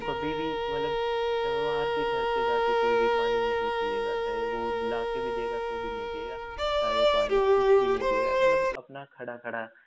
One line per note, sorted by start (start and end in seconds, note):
0.00 6.58 A#4
6.58 7.29 D5
7.29 8.00 G4
8.00 8.73 C5